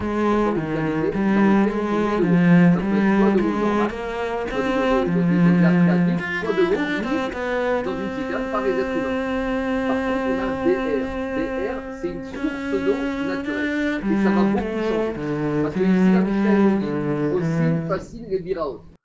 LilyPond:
\new Staff \with { instrumentName = "cello" } { \time 4/4 \tempo 4 = 107 gis4 dis4 g4 gis4 | f4 g4 gis4 ais4 | c'4 f2 f'8 e'8 | d'8 c'8 b4 c'2~ |
c'1~ | c'2 cis'2 | d'4 g4 a4 d4 | fis4 g4 d4 e4 | }